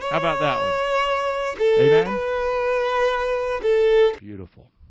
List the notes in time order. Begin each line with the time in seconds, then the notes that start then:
0.00 C#5
1.58 A4
2.05 B4
3.62 A4